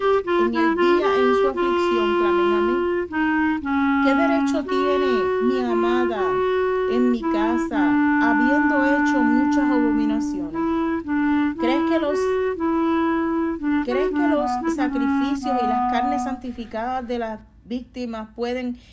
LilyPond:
\new Staff \with { instrumentName = "clarinet" } { \time 4/4 \tempo 4 = 117 g'8 f'8 e'8 f'8 g'4 f'4~ | f'2 dis'4 cis'4~ | cis'4 fis'2 f'4 | fis'2 e'4 d'4~ |
d'1~ | d'8 e'4 d'4 e'4 fis'8~ | fis'8 e'2 d'8 fis'8 d'8 | b8 e'16 d'16 cis'4 b2 | }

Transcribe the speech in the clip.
en el día en su aflicción clamen a mí. ¿Qué derecho tiene mi amada en mi casa, habiendo hecho muchas abominaciones? ¿Crees que los ¿Crees que los sacrificios y las carnes santificadas de las víctimas pueden